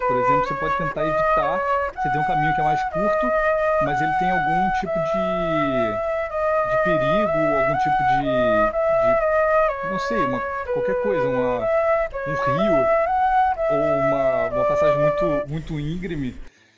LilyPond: \new Staff \with { instrumentName = "flute" } { \time 4/4 \tempo 4 = 124 b'4 cis''4 dis''4 cis''4 | fis''2 dis''2 | fis''2 e''2~ | e''4 dis''2 e''4 |
fis''4 dis''4 e''4 dis''4 | cis''2 b'2 | e''4 cis''4 e''4 fis''4 | e''2 d''2 | }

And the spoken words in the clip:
Por exemplo, você pode tentar evitar, você tem um caminho que é mais curto, mas ele tem algum tipo de, de perigo, algum tipo de, de não sei, uma, qualquer coisa, uma, um rio ou uma, uma passagem muito, muito íngreme,